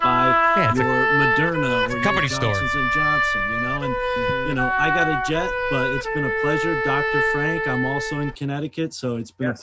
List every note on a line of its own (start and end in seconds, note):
0.00 0.75 E4
0.76 1.52 A4
1.53 1.89 B4
1.89 2.27 C#5
2.29 3.80 D5
3.80 4.56 B4
4.56 5.32 F#4
5.32 6.04 B4
6.04 8.32 A4